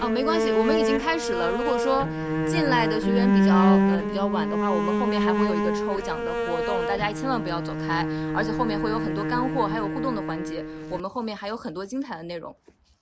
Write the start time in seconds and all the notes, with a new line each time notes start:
0.00 A3
1.00 A#3
2.01 D#3
3.01 G3
3.98 G#3
5.98 A#3
7.00 D#3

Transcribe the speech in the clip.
啊，没关系，我们已经开始了。如果说进来的学员比较呃比较晚的话，我们后面还会有一个抽奖的活动，大家千万不要走开，而且后面会有很多干货，还有互动的环节，我们后面还有很多精彩的内容。